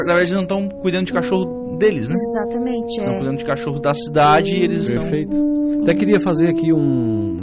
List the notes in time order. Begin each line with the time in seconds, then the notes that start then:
0.00 C#4
1.10 B3
2.11 A#3
4.22 G3
5.28 D4
6.33 E4